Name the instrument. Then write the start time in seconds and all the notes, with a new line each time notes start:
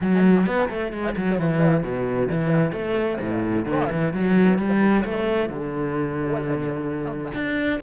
cello
0.00 F#3
0.46 B3
0.69 A3
0.92 G#3
1.16 F#3
1.38 E3
1.83 B2
2.29 E3
2.71 A3
3.20 A2
3.65 D3
3.90 E3
4.13 F#3
4.58 G3
5.04 A3
5.49 D3
7.34 D4